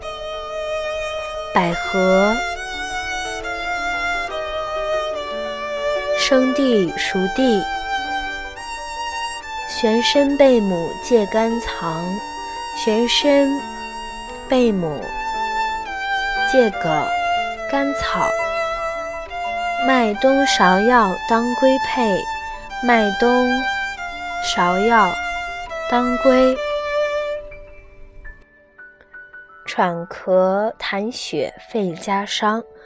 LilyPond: \new Staff \with { instrumentName = "violin" } { \time 4/4 \tempo 4 = 70 dis''2 f''4 fis''4 | f''4 dis''4 d''2 | g''2 ais''4 a''4 | ais''1~ |
ais''4. a''4 g''4 f''8~ | f''8 e''2 f''4 g''8~ | g''8 a''2 g''4. | f''2 e''4 d''4 | }